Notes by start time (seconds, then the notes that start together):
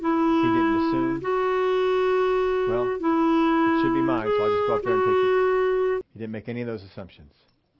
0.00 E4
1.21 F#4
3.00 E4
4.21 G#4
4.83 F#4